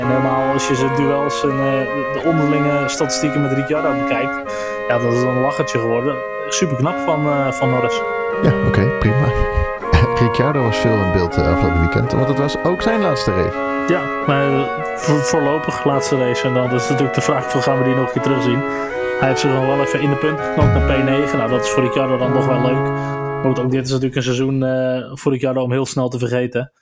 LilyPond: <<
  \new Staff \with { instrumentName = "trumpet" } { \time 4/4 \tempo 4 = 81 cis''2 dis''4 f''4 | fis''4 f''4 dis''2~ | dis''4~ dis''16 f''2 dis''8.~ | dis''4~ dis''16 cis''4 dis''4 f''8.~ |
f''16 dis''2 e''4 fis''8. | e''16 dis''4~ dis''16 e''4 fis''8 e''8 dis''8~ | dis''8 e''4 fis''4 gis''4 fis''8~ | fis''8 e''8 dis''8 cis''2~ cis''8 | }
  \new Staff \with { instrumentName = "saxophone" } { \time 4/4 gis'4 ais'8 cis''4 c''8 cis''4 | dis''4 cis''4 c''2~ | c''4~ c''16 cis''2~ cis''8.~ | cis''16 c''4 ais'4 gis'4.~ gis'16~ |
gis'4~ gis'16 c''4 cis''4.~ cis''16~ | cis''16 b'2~ b'16 cis''4 b'8~ | b'8 a'8 gis'8 fis'4 b'8 cis''8 dis''8~ | dis''8 cis''8 c''4 gis'2 | }
  \new Staff \with { instrumentName = "trombone" } { \time 4/4 f'2 gis'2~ | gis'1~ | gis'2~ gis'16 ais'4.~ ais'16~ | ais'16 gis'4 f'4 dis'4 cis'8.~ |
cis'16 dis'4 gis'2 fis'8.~ | fis'4. gis'4 fis'4.~ | fis'8 e'4 b'8 a'8 gis'4.~ | gis'2 e'2 | }
  \new Staff \with { instrumentName = "double bass" } { \time 4/4 cis'8 c'8 ais4 gis4 cis'4 | c'4 cis'4 gis2~ | gis4~ gis16 cis'8 c'8 ais8 gis8 g8.~ | g16 gis4 ais4 c'4 cis'8.~ |
cis'16 c'4 gis4 cis'4 ais8.~ | ais16 b4~ b16 gis4 ais4 b8~ | b8 cis'4 dis'4 e'4 c'8 | cis'4 gis4 cis2 | }
>>